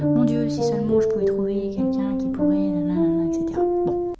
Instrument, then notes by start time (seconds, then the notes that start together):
tuba
0.00 D4
0.57 A#3
0.89 A3
1.18 G3
1.77 C4
2.38 D4
2.94 E4
3.56 F4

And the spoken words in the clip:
mon Dieu, si seulement je pouvais trouver quelqu'un qui pourrait, etc. Bon,